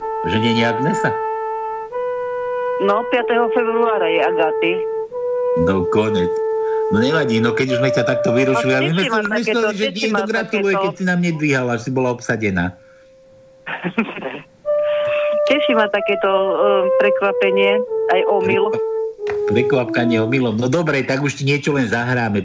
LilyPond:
\new Staff \with { instrumentName = "horn" } { \time 4/4 \tempo 4 = 94 a'2. b'4~ | b'4 a'2. | b'4 a'2. | d''2 c''2~ |
c''1~ | c''2. d''4~ | d''4 e''8 d''8 c''4 b'4 | a'2 gis'4 e'4 | }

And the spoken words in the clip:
Že nie je Agnesa? No, 5. februára je Agaty. No konec. No nevadí, no keď už sme ťa takto vyrušili, No, a my sme mysleli, že niekto gratuluje, takéto. keď si nám nedvíhala, že si bola obsadená. Teší ma takéto uh, prekvapenie, aj omyl. Prekvapkanie omylom. No dobre, tak už ti niečo len zahráme.